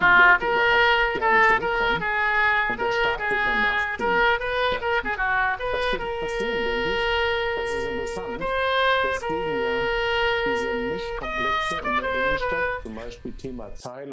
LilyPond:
\new Staff \with { instrumentName = "oboe" } { \time 4/4 \tempo 4 = 150 f'4 ais'2 a'4 | ais'4 gis'2 ais'4 | gis'2 ais'4 b'4 | ais'8 gis'8 fis'4 b'4 ais'4~ |
ais'1~ | ais'4 c''2 ais'4~ | ais'1 | dis''4. d''8 c''4 b'4 | }